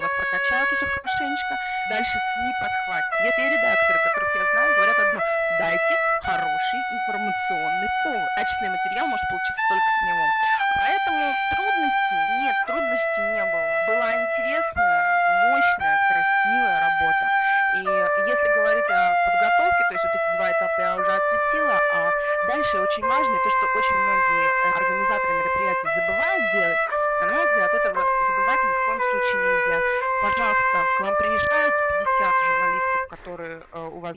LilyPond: \new Staff \with { instrumentName = "trumpet" } { \time 4/4 \tempo 4 = 58 cis''4 fis''2 e''4 | d''4 e''4 fis''2~ | fis''4~ fis''16 a''4 g''4.~ g''16~ | g''16 e''2 f''4 g''8.~ |
g''4~ g''16 d''4 f''4 e''8.~ | e''16 d''2 c''4.~ c''16~ | c''4 e''4 d''4 c''4 | b'4 c''4 d''4 c''4 | }